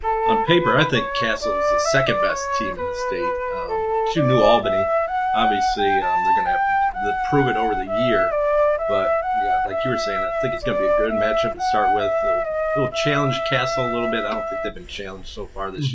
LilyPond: \new Staff \with { instrumentName = "flute" } { \time 4/4 \tempo 4 = 130 a'4 b'4 cis''4 d''4 | e''8 d''8 cis''4 b'2 | a'4 d''4 e''4 fis''4~ | fis''8 g''8 a''4 g''4 fis''4~ |
fis''4 e''4 d''4 e''4 | fis''4 e''2 d''4 | e''4 fis''4 e''4 dis''4 | e''1 | }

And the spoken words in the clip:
On paper, I think Castle's the second best team in the state um, to New Albany. Obviously, um, they're going to have to prove it over the year. But yeah, like you were saying, I think it's going to be a good matchup to start with. It'll, it'll challenge Castle a little bit. I don't think they've been challenged so far this Mhm.